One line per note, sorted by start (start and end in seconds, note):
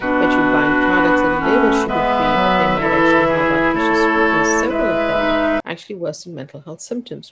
0.00 0.92 B2
0.00 1.38 D4
0.00 1.88 F#4
0.00 1.87 B4
0.94 1.41 B3
1.38 1.87 A3
1.38 1.85 C#4
1.87 2.34 G#3
1.87 2.79 B3
1.87 2.80 B4
1.87 3.75 E5
2.34 2.81 F#3
2.79 3.73 E3
2.79 5.13 E4
2.79 3.27 A4
3.28 3.74 G#4
3.73 4.66 A3
3.73 4.68 A4
3.73 4.69 C#5
4.69 5.60 G#3
4.69 5.60 B4
4.69 5.60 E5
5.15 5.60 D#4